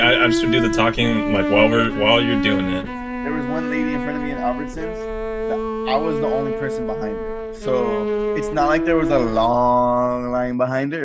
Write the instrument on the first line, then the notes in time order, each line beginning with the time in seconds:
viola
0.00 E4
1.00 D4
1.88 C#4
2.85 B3
4.78 A3
7.61 G#3
8.58 E3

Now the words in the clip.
I, I just do the talking like while we're while you're doing it. there was one lady in front of me in Albertsons that I was the only person behind her. So it's not like there was a long line behind her.